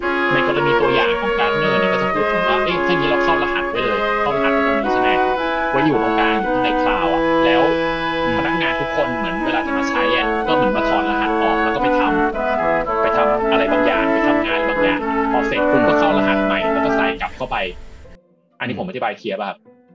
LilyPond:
<<
  \new Staff \with { instrumentName = "flute" } { \time 4/4 \tempo 4 = 112 cis''2. dis''4~ | dis''4 cis''2 dis''4 | e''4 fis''4 gis''4 fis''4~ | fis''4 gis''2.~ |
gis''2. fis''4 | e''8 fis''2~ fis''8 e''4 | cis''8 d''8 e''2 b'4 | a'4 d''4 e''2 | }
  \new Staff \with { instrumentName = "oboe" } { \time 4/4 gis'4 ais'8 c''8 cis''2 | c''4 gis'2 c''4 | cis''4 b'2 cis''4 | b'1~ |
b'2 cis''4. b'8~ | b'4 cis''4 b'8 fis'8 b'8 gis'8 | e'4 a'8 gis'8 a'4 gis'4 | a'8 gis'8 fis'4 b'4 a'8 g'8 | }
  \new Staff \with { instrumentName = "clarinet" } { \time 4/4 f'2 ais'2 | gis'8 fis'8 f'2 gis'4~ | gis'4 fis'4 e'8. dis'16 e'4 | dis'4 e'2.~ |
e'2.~ e'8 dis'8 | e'2 d'4 b4 | a8 b8 cis'8 d'8 e'4. d'8 | cis'4 d'2 cis'4 | }
  \new Staff \with { instrumentName = "bassoon" } { \time 4/4 cis'8 c'8 ais4. gis8 fis4 | gis4 cis2 gis4 | cis'4 dis'4 e'4 a4 | b4 e2. |
e'4. dis'8 cis'8 b8 a8 b8 | gis4 a4 b8 a8 gis8 e8 | a4. b8 cis'8 d'8 e'8 e8 | a4 b8 a8 g4 a4 | }
>>